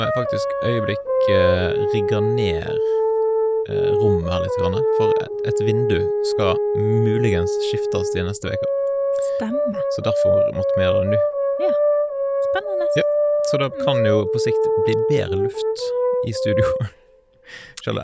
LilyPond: \new Staff \with { instrumentName = "horn" } { \time 4/4 \tempo 4 = 114 dis''8 cis''4. c''4 gis'4~ | gis'4 a'2 gis'4 | cis''8 b'8 a'4 gis'2~ | gis'1 |
cis''2 d''8 cis''8 d''4 | cis''4 d''8 cis''8 d''4 cis''4 | d''2 cis''4 a'4~ | a'4 g'8 a'8 b'4 c''4 | }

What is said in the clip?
vi faktisk øyeblikk eh, rigge ned rommet her litt. For et, vindu skal muligens skiftes de neste uker. Stemmer. Så derfor måtte vi gjøre det nå. Ja. Spennende. Ja. Så det kan jo på sikt bli bedre luft i studio. Selv,